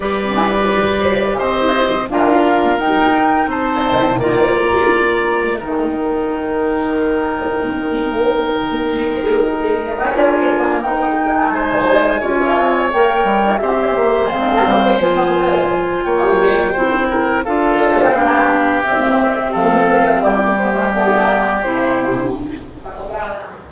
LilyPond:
<<
  \new Staff \with { instrumentName = "flute" } { \time 4/4 \tempo 4 = 86 d''2 dis''4 f''4 | g''4 a''4 ais''2 | g''1~ | g''2~ g''8 gis''4 g''8~ |
g''8 gis''2 g''4 e''8~ | e''8 f''4 gis''4. g''4~ | g''4 f''2 e''4 | f''4 d''8 c''8 d''4 c''4 | }
  \new Staff \with { instrumentName = "oboe" } { \time 4/4 b'2 c''4 ais'4~ | ais'4 c''4 d''2 | ais'1~ | ais'1~ |
ais'8 c''4 cis''2 c''8~ | c''2. cis''4 | c''8 ais'8 a'4 g'2 | a'4 g'2. | }
  \new Staff \with { instrumentName = "clarinet" } { \time 4/4 g'2. f'4 | dis'2 f'2 | dis'1~ | dis'2~ dis'8 f'4 dis'8~ |
dis'4. f'4 ais'4 g'8~ | g'8 c'4 f'2~ f'8 | e'4 f'4 d'4 c'4~ | c'4. b16 a16 b4 e'4 | }
  \new Staff \with { instrumentName = "bassoon" } { \time 4/4 g2 c'4 d'4 | dis'4 c'4 ais2 | dis1~ | dis4. dis'4 d'4 dis'8~ |
dis'8 gis4 cis'8 c'8 ais8 g8 c'8 | ais8 gis8 g8 f4. ais4 | c'4 d'4 b4 c'4 | f4 g2 c4 | }
>>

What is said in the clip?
Mas o que a gente quer, a comunidade é muito carente de tudo. E a carência maior é do Deus. Então a gente vai fazer um pouco. Um, um pouco do que Deus teria Vai ter o quê? Guarda-roupa solidária. Bodega solidária. Bodega solidária. Quero dar bodega solidária. O que tem na bodega? Alimento. É, vai dar. Aí nós vamos, nós vamos receber a doação para dar lá, né? Não, não. Para comprar lá.